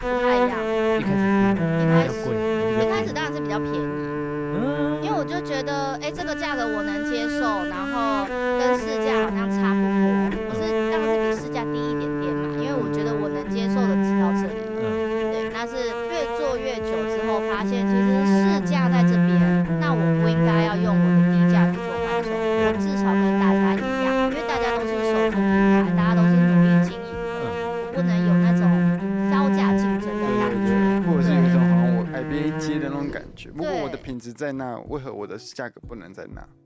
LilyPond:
\new Staff \with { instrumentName = "cello" } { \time 4/4 \tempo 4 = 58 b8 a8 g8 e8 a4 d4~ | d2 d'4. cis'8 | b8 a8 g4 a4 d4~ | d4 g4 a4 ais4 |
a4 g4 f4 e4 | f4 ais8 a8 g4 c'8 ais8 | a8 g8 f4 ais4 f4 | g4 gis8 g8 f4 dis4 | }